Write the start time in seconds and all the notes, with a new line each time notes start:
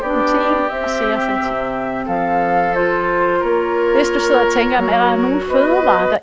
0.00 B3 D4 G4 D5
0.69 C4 E5
1.41 C3
2.05 F3 A4 F5
2.73 F4 C5
3.39 A#3 A#4 C#5
4.77 F#3 F#4
5.47 B3 B4 D#5